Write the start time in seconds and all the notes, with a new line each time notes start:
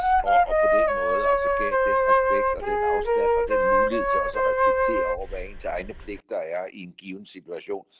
0.00 F#5
0.25 F5
0.47 D#5
0.87 C#5
1.70 C5
2.61 G#4
3.04 A#4
3.49 C5
3.90 C#5
4.34 C5